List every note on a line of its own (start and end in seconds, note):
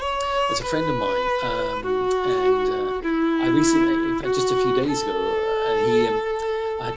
0.00 0.61 C#5
0.62 1.82 B4
1.82 3.02 F#4
3.02 4.23 E4
4.23 4.84 F#4
4.88 6.96 A4